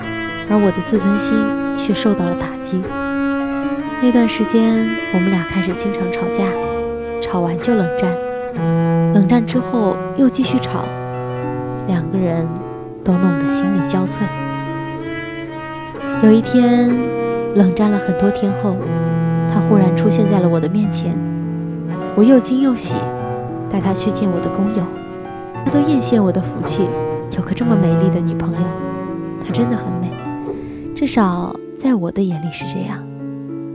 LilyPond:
\new Staff \with { instrumentName = "double bass" } { \time 4/4 \tempo 4 = 63 e'8 dis'8 cis'4 c'4 cis'4 | dis'4 e'4 ais2 | b4 e4 fis4 b,4~ | b,4.~ b,16 cis'4 dis'4 e'16~ |
e'16 dis'8 cis'8 b8 ais4 b4 e16~ | e2. fis4 | b,4 fis2 b,4 | dis4 e4 fis4 b,4 | }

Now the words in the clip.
而我的自尊心却受到了打击。那段时间，我们俩开始经常吵架，吵完就冷战，冷战之后又继续吵，两个人都弄得心力交瘁。有一天，冷战了很多天后，他忽然出现在了我的面前，我又惊又喜，带他去见我的工友，他都艳羡我的福气，有个这么美丽的女朋友，她真的很美，至少在我的眼里是这样。